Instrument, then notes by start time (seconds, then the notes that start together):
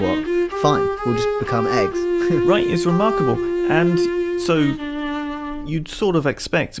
viola
0.00 D#4
0.25 F4
0.50 G4
0.97 G#4
1.46 G4
1.91 F4
2.89 G4
3.34 F4
4.56 D#4
4.77 D4